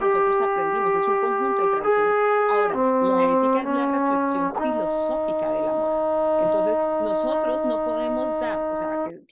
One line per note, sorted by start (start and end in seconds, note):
0.00 1.82 G4
1.83 2.73 G#4
2.73 3.63 C4
3.63 4.54 C#4
4.58 9.10 D#4